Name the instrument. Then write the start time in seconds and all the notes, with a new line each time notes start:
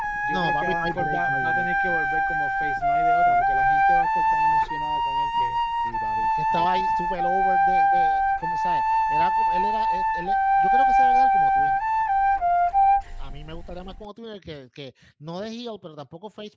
flute
0.00 G#5
0.96 G5
2.81 F5
3.41 G5
4.02 A5
4.68 A#5
5.92 A5
7.16 G5
8.40 A5
10.24 G5
11.79 A5
12.07 G5
12.39 F5
12.72 G5